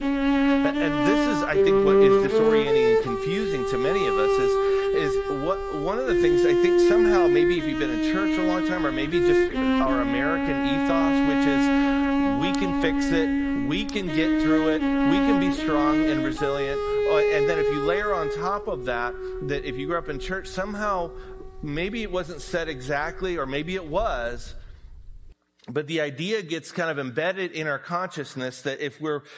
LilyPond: \new Staff \with { instrumentName = "viola" } { \time 4/4 \tempo 4 = 79 cis'4 d'4 g4 a8 a'8 | g'1 | f'2 dis'2 | f'8 c'8 cis'2.~ |
cis'2~ cis'8 dis'4 cis'8~ | cis'8 dis'4 gis'2~ gis'8~ | gis'8 fis'2.~ fis'8~ | fis'1 | }